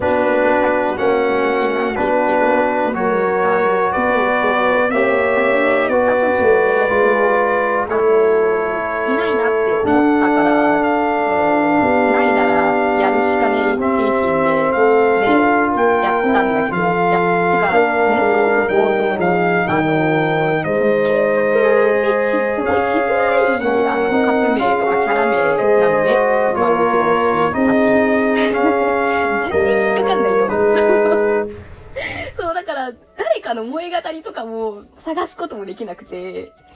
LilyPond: <<
  \new Staff \with { instrumentName = "trumpet" } { \time 4/4 \tempo 4 = 61 b'4 fis''4 b'4 cis''4 | d''4 e''4 d''2 | cis''2 fis''4 f''4~ | f''2 e''4 f''4 |
g''4 f''2 g''8 f''8 | g''4 dis''2 f''4 | fis''4 f''4 dis''4 cis''4 | dis''4 f''4 dis''8 cis''8 b'4 | }
  \new Staff \with { instrumentName = "horn" } { \time 4/4 fis'2. ais'4 | b'4 cis''4 b'2 | a'1 | g'2. a'4 |
ais'4 a'4 ais'4. gis'8 | ais'4 c''2 cis''8 c''8 | ais'4 gis'8 cis''8 c''4 ais'4 | gis'2 ais'4 gis'4 | }
  \new Staff \with { instrumentName = "trombone" } { \time 4/4 d'4 cis'4 d'4 fis'4~ | fis'4 g'4 fis'4 f'4 | e'2 d'2~ | d'2 c'4. f'8~ |
f'8 e'8 f'4 d'4 dis'4~ | dis'2 gis'2 | cis'8 dis'8 f'16 fis'16 gis'4 fis'8 f'4 | dis'4 cis'4 ais4 dis'4 | }
  \new Staff \with { instrumentName = "tuba" } { \time 4/4 b4 ais4 b4 fis4 | b4 ais4 b8 a8 gis4 | a2 d'2 | b2 c'4 a8 d'8 |
ais8 c'8 f4 ais8 gis8 g8 f8 | dis4 gis2 cis'4 | ais8 c'8 cis'4 gis4 ais4 | c'4 cis'4 g4 gis4 | }
>>